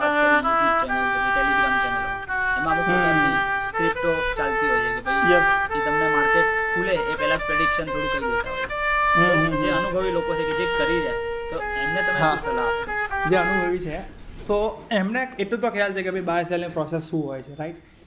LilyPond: \new Staff \with { instrumentName = "oboe" } { \time 4/4 \tempo 4 = 140 d'4 e'4 g'2~ | g'4~ g'16 fis'4 g'4.~ g'16~ | g'8. a'8 b'4 a'4. g'16~ | g'4~ g'16 a'2~ a'8.~ |
a'16 ais'8 c''8 d''4 c''4 ais'8 c''16~ | c''16 d''2 c''4 ais'8.~ | ais'2. gis'4~ | gis'4 ais'4 gis'8 g'8 gis'4 | }